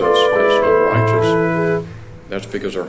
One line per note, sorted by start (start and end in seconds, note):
0.00 0.31 A3
0.00 0.30 F4
0.00 0.91 B4
0.00 0.62 D5
0.32 0.62 G#3
0.32 1.83 E4
0.62 0.92 A3
0.62 1.21 C5
0.92 1.19 A2
0.92 1.52 A4
1.19 1.79 E3
1.19 1.81 B4
1.54 1.84 G#4